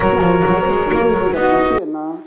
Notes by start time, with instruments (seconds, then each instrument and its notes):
0.00 double bass F#3, viola F#4, saxophone A#4, flute C#5
0.20 double bass F3
0.45 double bass F#3
0.67 double bass G#3
0.91 double bass A#3
1.12 double bass F#3
1.33 double bass B3, viola D#4, saxophone F#4, flute D#5